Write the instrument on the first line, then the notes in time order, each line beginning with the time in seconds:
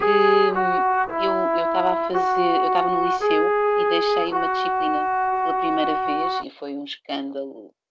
trombone
0.00 G#4
0.55 F#4
1.08 E4
2.13 F#4
3.20 G#4
4.31 F#4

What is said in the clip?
Que hum, eu estava a fazer, eu estava no liceu e deixei uma disciplina pela primeira vez e foi um escândalo.